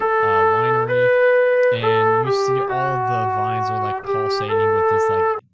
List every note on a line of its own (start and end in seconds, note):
0.00 0.88 A4
0.88 1.77 B4
1.82 2.25 A4
2.25 2.68 G4
2.68 4.03 F#4
4.03 4.48 G4
4.48 5.38 A4